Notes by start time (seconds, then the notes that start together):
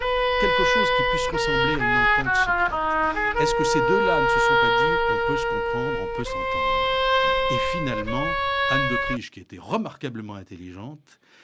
0.00 B4
1.32 A#4
1.79 G#4
2.25 F#4
2.46 F4
2.70 D#4
3.14 G#4
3.34 A#4
6.25 C5
8.06 C#5